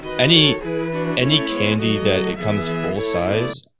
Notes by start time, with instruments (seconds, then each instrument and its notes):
0.00 cello D#3, viola F#4, violin B4 D#5
0.32 violin A4 C#5
0.60 cello E3, viola E4, violin G#4 B4
0.91 viola D4, violin F#4
1.19 cello A3, viola C#4, violin E4 C#5
1.48 cello G#3, viola B3
1.78 cello F#3, viola A3, violin F#4 D#5
2.35 cello E3, viola B3, violin G#4 E5
2.95 cello A3, viola A3, violin E4 C#5
3.27 viola B3, violin D5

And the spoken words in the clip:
any any candy that it comes full size,